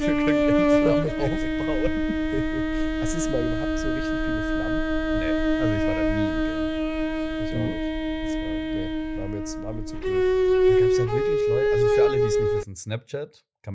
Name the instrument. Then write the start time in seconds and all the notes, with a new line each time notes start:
viola
0.00 D4
1.06 D#4
10.02 F#4
11.08 G#4